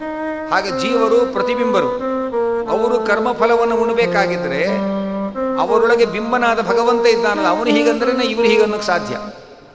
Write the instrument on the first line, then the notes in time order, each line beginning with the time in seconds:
bassoon
0.00 D#4
0.67 C4
1.33 B3
1.99 C4
2.31 A#3
2.65 A3
3.37 A#3
4.00 F3
4.65 G3
5.33 C4
5.66 A#3
6.00 G#3
6.66 A#3
7.33 D#4
7.65 D4
7.98 C4
8.36 A#3
8.66 G#3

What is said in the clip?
ಹಾಗೆ ಜೀವರು, ಪ್ರತಿಬಿಂಬರು, ಅವರು ಕರ್ಮಫಲವನ್ನು ಉಣ್ಣಬೇಕಾಗಿದ್ದರೆ ಅವರೊಳಗೆ ಬಿಂಬನಾದ ಭಗವಂತ ಇದ್ದಾನಲ್ಲ, ಅವನು ಹೀಗಂದ್ರೇ ಇವರು ಹೀಗನ್ನೋಕ್ಕೆ ಸಾಧ್ಯ.